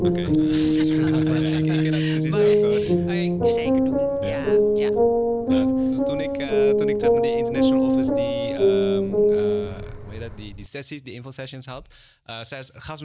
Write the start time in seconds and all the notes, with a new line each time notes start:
0.00 F3
0.27 D#3
2.32 G#3
2.87 F3
3.40 A#3
3.65 C4
3.91 C#4
4.45 G#3
4.95 A#3
5.47 C4
5.97 C#4
6.49 G#3
7.02 A#3
7.54 C4
8.07 C#4
8.58 G3
9.11 G#3